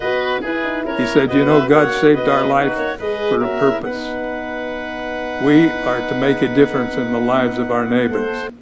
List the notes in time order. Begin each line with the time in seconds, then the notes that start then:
0.00 B3 F#4 B4 D#5
0.41 E4 G#4 B4
0.63 D#4
0.85 C#4 A#4 C#5
1.26 B3 F#4 B4 D#5
1.48 E5
1.68 A#3 C#5 F#5
2.12 B3 B4 D#5
2.55 D#4 F#4 B4
2.76 A#3 C#5
2.98 G#3 G#4 B4 D#5
3.38 C#4 F#4 A#4 E5
3.62 E4
3.82 B3 D#4 B4 F#5
8.08 A3 A4 C5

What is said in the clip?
He said, You know, God saved our life for a purpose. We are to make a difference in the lives of our neighbors